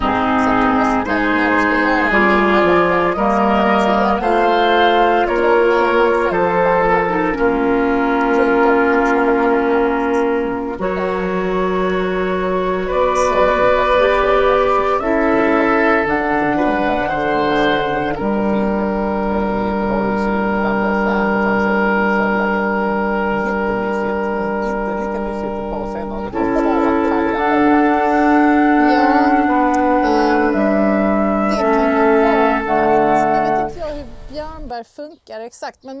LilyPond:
<<
  \new Staff \with { instrumentName = "flute" } { \time 4/4 \tempo 4 = 57 gis'4 c''4 d''4 dis''4 | f''4 cis''4 c''8 ais'4.~ | ais'2~ ais'16 cis''4.~ cis''16~ | cis''16 d''2 e''4 fis''8.~ |
fis''4~ fis''16 g''2~ g''8.~ | g''1~ | g''2 fis''2~ | fis''4 e''2 fis''4 | }
  \new Staff \with { instrumentName = "oboe" } { \time 4/4 dis'4 gis'2 ais'4 | c''4 ais'4 a'4 f'4~ | f'2~ f'16 ais'4.~ ais'16~ | ais'16 b'2 a'4. b'16~ |
b'16 c''4 ais'2~ ais'8.~ | ais'1~ | ais'4 a'2. | b'2 a'2 | }
  \new Staff \with { instrumentName = "clarinet" } { \time 4/4 c'4 dis'4 f'4 ais4 | f'2~ f'8. dis'16 cis'4~ | cis'2~ cis'16 fis'4.~ fis'16~ | fis'4~ fis'16 g'4 e'4 d'8.~ |
d'1~ | d'1~ | d'4 e'4 d'2~ | d'2 cis'4 a4 | }
  \new Staff \with { instrumentName = "bassoon" } { \time 4/4 gis,4 gis4 g8 f8 g4 | a4 ais4 f4 ais4~ | ais2~ ais16 fis4.~ fis16~ | fis16 b2 cis'4 d'8.~ |
d'16 d4 g2~ g8.~ | g1~ | g4 cis'4 d'4. cis'8 | b8 a8 g4 a4 d4 | }
>>